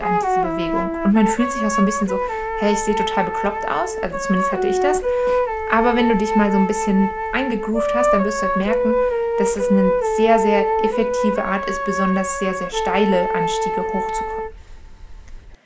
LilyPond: \new Staff \with { instrumentName = "flute" } { \time 4/4 \tempo 4 = 132 gis'8 fis'8 e'4. a'8 cis''4~ | cis''8 b'8 a'2.~ | a'4 cis''4 fis'4 b'4 | a'1~ |
a'4 d''4 cis''4 b'4 | ais'4 b'4 a'2 | b'4 cis''2. | a'1 | }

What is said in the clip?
an, diese Bewegung. Und man fühlt sich auch so ein bisschen so, hey, ich sehe total bekloppt aus. Also zumindest hatte ich das. Aber wenn du dich mal so ein bisschen eingegroovt hast, dann wirst du halt merken, dass das eine sehr, sehr effektive Art ist, besonders sehr, sehr steile Anstiege hochzukommen.